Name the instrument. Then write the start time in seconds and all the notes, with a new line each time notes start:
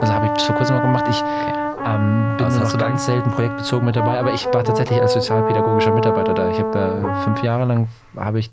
trombone
0.00 D4
1.78 C#4
3.94 D4
4.19 C#4
4.43 B3
4.63 A3
4.88 B3
5.26 A3
7.05 C#4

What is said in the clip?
Also habe ich vor kurzem noch gemacht. Ich Okay. ähm, bin Was nur noch da ganz selten projektbezogen mit dabei, aber ich war tatsächlich als sozialpädagogischer Mitarbeiter da. Ich habe äh, fünf Jahre lang habe ich